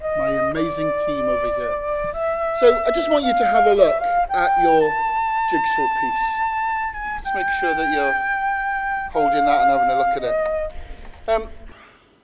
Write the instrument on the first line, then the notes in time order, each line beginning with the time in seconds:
flute
0.00 D#5
0.55 D5
2.13 E5
3.21 F5
3.76 E5
3.99 F5
4.29 G5
4.80 A5
6.93 G#5
7.24 G5
9.13 F5
10.17 D#5